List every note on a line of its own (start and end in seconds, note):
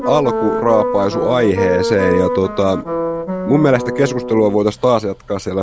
0.00 0.22 B3
0.22 0.64 A3
0.64 1.08 B3
1.08 1.52 E3
1.54 1.95 A#3
1.95 2.39 B3
2.41 2.83 G#3
2.83 3.26 E3
3.26 3.70 F#3
3.72 4.59 B2